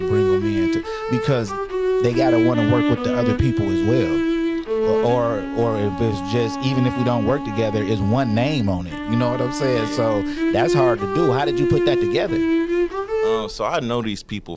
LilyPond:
\new Staff \with { instrumentName = "viola" } { \time 4/4 \tempo 4 = 142 fis'4 e'4 a'4. g'8 | fis'4 e'4 d'4 b4 | e'2. a4 | cis'1~ |
cis'1~ | cis'4 d'2.~ | d'8 e'8 f'4 g'4 f'4~ | f'4 e'4 f'8 g'8 a'4 | }